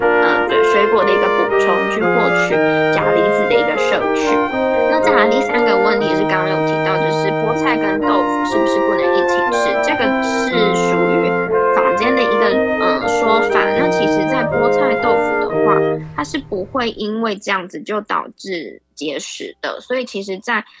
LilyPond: <<
  \new Staff \with { instrumentName = "trumpet" } { \time 4/4 \tempo 4 = 120 ais'4 c''4 d''4 dis''4 | f''4 g''4 f''2 | g''2 f''2 | g''1 |
ais''2 a''4 g''4~ | g''4 f''2 c''4 | d''4 dis''4 f''4 g''4~ | g''4 f''2 dis''4 | }
  \new Staff \with { instrumentName = "horn" } { \time 4/4 f'2 ais'2 | c''8 d''8 dis''2 d''8 c''8 | ais'4 c''2 ais'4~ | ais'1~ |
ais'4 c''2 d''4 | c''8 ais'8 a'2 c''4 | ais'4. a'8 ais'2~ | ais'8 c''16 d''16 c''4 ais'8 gis'8 g'4 | }
  \new Staff \with { instrumentName = "trombone" } { \time 4/4 d'4 f'2 g'4 | gis'4 ais'4 c''4 ais'8 gis'8 | g'8 f'8 dis'2 d'4 | dis'1 |
f'4 g'4. f'4 e'16 d'16 | e'4 c'2 f'4~ | f'4 dis'4 d'4 dis'4~ | dis'2 d'4 ais4 | }
  \new Staff \with { instrumentName = "tuba" } { \time 4/4 ais4 a4 gis4 g4 | f4 dis4 gis4 ais4 | dis'8 d'8 c'8 ais8 gis4 ais4 | dis2. dis'4 |
d'4 e'4 f'4 ais4 | c'4 f2 a4 | ais4 c'4 ais8 gis8 g8 f8 | dis4 gis4 ais4 dis4 | }
>>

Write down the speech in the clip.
呃，对，水果的一个补充去获取钾离子的一个摄取。那再来第三个问题是刚刚有提到，就是菠菜跟豆腐是不是不能一起吃？这个是属于坊间的一个嗯、呃、说法。那其实，在菠菜豆腐的话，它是不会因为这样子就导致结石的，所以其实，在